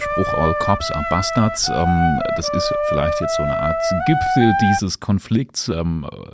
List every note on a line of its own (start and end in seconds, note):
0.00 0.79 D5
0.79 1.59 E5
1.63 2.19 F#5
2.19 2.39 E5
2.41 3.21 D5
3.21 4.00 E5
4.00 4.39 F#5
4.39 4.79 G5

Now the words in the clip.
Spruch All Cops are Bastards. Ähm, das ist vielleicht jetzt so eine Art Gipfel dieses Konflikts.